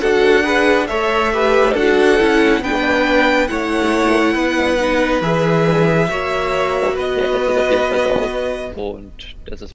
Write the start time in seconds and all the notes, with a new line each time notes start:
0.00 D4 F#4 A4 F#5
0.43 G#4 B4
0.87 A3 A4 C#5 E5
1.32 G4 B4
1.72 D4 F#4 A4 F#5
2.19 C#4 E4
2.61 B3 D4 B4 G5
3.47 A3 E4 C#5 F#5
4.33 B3 B4
4.79 D#4
5.21 E3 G#4 E5
6.09 A#3 F#4 C#5
6.95 B3 B4 D#5